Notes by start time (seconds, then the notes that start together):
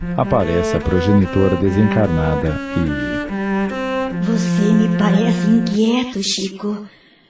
0.00 F3
0.21 G3
0.40 A3
0.81 B3
1.22 C4
1.65 G3
2.05 B3
2.47 C#4
2.87 D4
3.29 G3
3.70 C4
4.11 F3